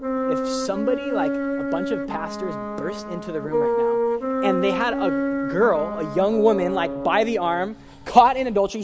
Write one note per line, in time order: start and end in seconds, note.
0.00 0.70 C4
0.70 2.07 C#4
2.07 3.47 G#3
3.50 4.19 A#3
4.19 4.86 C4
4.86 5.56 C#4
5.58 6.27 G#3
6.27 7.67 C#3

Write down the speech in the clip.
if somebody, like a bunch of pastors, burst into the room right now and they had a girl, a young woman, like by the arm, caught in adultery.